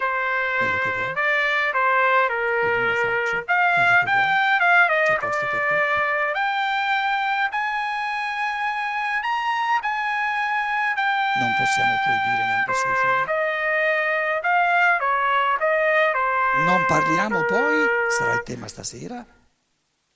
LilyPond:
\new Staff \with { instrumentName = "trumpet" } { \time 4/4 \tempo 4 = 104 c''2 d''4 c''4 | ais'2 f''4 g''4 | f''8 dis''8 d''2 g''4~ | g''4 gis''2. |
ais''4 gis''2 g''4~ | g''2 c''4 dis''4~ | dis''4 f''4 cis''4 dis''4 | c''2 ais'2 | }